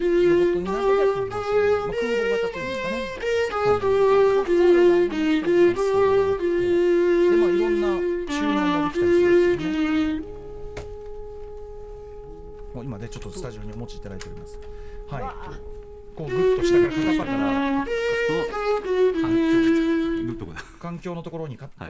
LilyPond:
\new Staff \with { instrumentName = "viola" } { \time 4/4 \tempo 4 = 94 f'4 g'4 gis'4 ais'4 | c''4 ais'8 gis'8 g'4 f'4 | dis'8 f'8 g'4 f'2~ | f'4 d'4 f'4 dis'4 |
gis'1~ | gis'1~ | gis'4. fis'8 f'8 dis'8 cis'4 | ais'4 gis'8 fis'8 e'2 | }